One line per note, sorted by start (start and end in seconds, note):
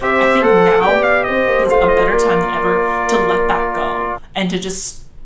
0.00 0.43 C4
0.00 0.41 G4
0.00 0.83 C5
0.00 0.43 E5
0.41 0.85 A3
0.41 0.83 A4
0.41 0.81 F#5
0.81 1.28 B3
0.81 1.67 G4
0.81 1.26 D5
0.81 1.02 G5
1.02 1.23 F5
1.23 1.46 C4
1.23 2.09 C5
1.23 1.65 D#5
1.46 1.67 A#3
1.68 2.10 A3
1.68 4.18 F4
1.68 1.88 F5
1.88 2.09 D#5
2.09 4.18 A#3
2.09 4.18 A#4
2.09 4.18 D5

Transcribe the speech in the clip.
I think now is a better time than ever to let that go and to just